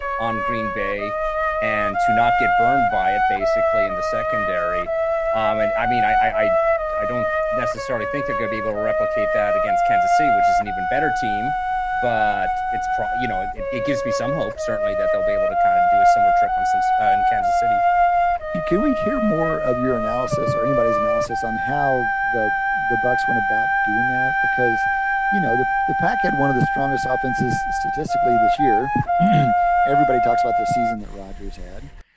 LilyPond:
\new Staff \with { instrumentName = "flute" } { \time 4/4 \tempo 4 = 62 cis''4 dis''4 f''4 fis''8 e''8 | dis''4 e''4 fis''8 e''8 dis''4 | cis''4 dis''4 f''4 fis''4~ | fis''2 cis''4 dis''4 |
f''4 fis''4 f''4 dis''4~ | dis''4 d''4 g''2~ | g''1~ | g''4 f''8 g''16 gis''16 f''2 | }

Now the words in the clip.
on Green Bay and to not get burned by it, basically in the secondary. Um, and I mean, I, I, I don't necessarily think they're going to be able to replicate that against Kansas City, which is an even better team. But it's pro, you know, it, it gives me some hope certainly that they'll be able to kind of do a similar trick on since uh, in Kansas City. Can we hear more of your analysis or anybody's analysis on how the the Bucks went about doing that? Because you know the the Pack had one of the strongest offenses statistically this year. Everybody talks about the season that Rodgers had.